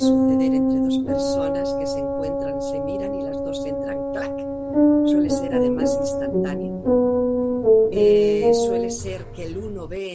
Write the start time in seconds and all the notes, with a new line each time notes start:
0.00 C4
1.07 C#4
4.73 D4
5.28 C#4
5.51 B3
5.80 C#4
6.31 F#3
6.85 B3
7.63 A3
7.94 G#3
8.41 A#3